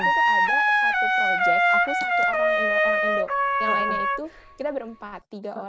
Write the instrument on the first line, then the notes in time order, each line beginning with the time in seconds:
trumpet
0.00 A#5
0.47 G#5
0.93 F#5
1.39 F5
1.87 F#5
2.10 F5
2.32 D#5
3.28 C#5